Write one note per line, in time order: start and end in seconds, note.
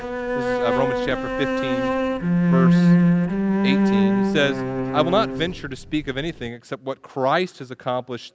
0.00 1.09 B3
1.11 2.20 C4
2.21 3.28 F3
3.28 4.36 G3
4.36 5.45 C3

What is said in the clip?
this is uh, Romans chapter 15, verse 18. He says, I will not venture to speak of anything except what Christ has accomplished